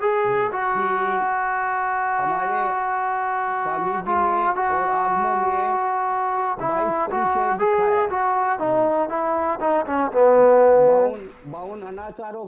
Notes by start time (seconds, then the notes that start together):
0.00 G#4
0.52 F#4
4.05 F4
4.56 F#4
6.59 E4
7.10 F#4
7.59 G#4
8.09 F#4
8.59 D#4
9.09 E4
9.60 D#4
9.86 C#4
10.12 B3